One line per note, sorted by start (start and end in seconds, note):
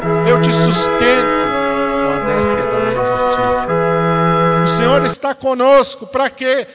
0.00 0.75 E3
0.00 0.73 E4
0.00 0.74 G#4
0.00 2.93 E5
0.73 1.12 E4
0.73 2.92 G#4
0.73 1.49 B4
1.13 1.47 D#4
1.47 2.20 C#4
1.47 2.22 C#5
2.20 2.57 G#3
2.20 5.14 B4
2.60 2.96 A3
2.95 3.67 B3
2.95 3.67 F#4
2.95 3.67 D#5
3.67 5.13 E3
3.67 5.13 G#4
3.67 5.14 E5